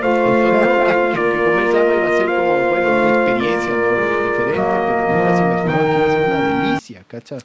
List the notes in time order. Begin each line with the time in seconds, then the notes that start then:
0.00 A3 F4 C5 F5
1.14 A#3 A#4 D5
1.73 D#5
2.27 C5 F5
2.84 A3
3.39 A#3 A#4 D5
3.97 G#3
4.54 F#3 A#3 D#5
5.12 F3
5.64 D#3 D#4 G5
6.26 C#4